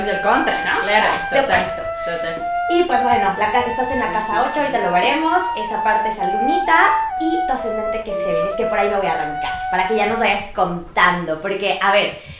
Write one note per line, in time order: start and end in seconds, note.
0.00 1.42 G5
1.43 2.38 E5
2.38 2.85 F5
2.88 3.32 G5
3.32 4.74 A5
4.75 5.67 A#5
5.67 6.14 A5
6.17 6.63 G5
6.63 7.09 A5
7.09 7.56 F#5
7.56 8.04 E5
8.07 8.51 D5
8.51 8.98 E5
8.98 10.40 F#5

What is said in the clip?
es el contra? ¿No? Claro, total, opuesto. total. y pues bueno, la, estás en la casa 8, ahorita lo veremos. Esa parte es lunita y tu ascendente que es Géminis, que por ahí me voy a arrancar, para que ya nos vayas contando. Porque, a ver,